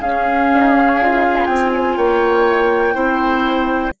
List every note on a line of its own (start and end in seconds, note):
0.00 0.98 C#4
0.00 1.47 C#4
0.00 1.97 G#4
0.00 1.45 F5
1.01 2.93 F4
1.45 1.96 C4
1.45 1.70 G5
1.72 1.96 G#5
1.96 2.95 A#3
1.96 2.94 C#5
1.96 3.92 G5
2.93 3.92 C4
2.93 3.91 E4
2.93 3.92 C5